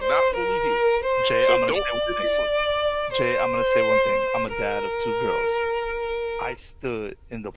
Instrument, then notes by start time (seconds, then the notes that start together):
violin
0.00 C5
0.33 A#4
1.02 C5
1.74 D5
3.10 C5
4.48 A#4